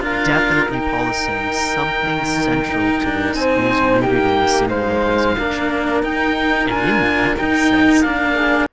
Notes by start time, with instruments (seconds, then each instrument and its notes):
0.00 cello D4 F4, flute A#4, oboe F5
0.68 cello D#4, oboe G5
2.02 cello D#3
2.68 cello D#4
3.03 cello D4
3.35 cello C4, flute C5, oboe G#5
4.01 cello A#3, flute G4, oboe G5
4.68 cello G#3, flute C5, oboe F5
5.38 cello A#3 D4, flute A#4
6.02 cello D#4, oboe G5
6.68 cello D4 F4, oboe G#5
7.37 cello D#4, oboe G5
8.01 cello A#3 D4, oboe F5
8.34 flute G#4